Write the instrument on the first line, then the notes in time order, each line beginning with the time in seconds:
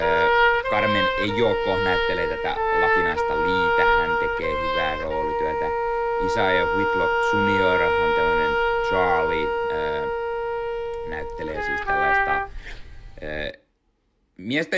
oboe
0.00 A#4
0.63 C5
1.27 A#4
2.55 A4
3.15 A#4
4.42 C5
5.09 A#4
11.54 G#4
11.85 G4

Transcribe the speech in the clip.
Carmen Ejoko näyttelee tätä lakinaista liitä, hän tekee hyvää roolityötä. Isaiah Whitlock Jr. on tämmöinen Charlie, näyttelee siis tällaista miestä,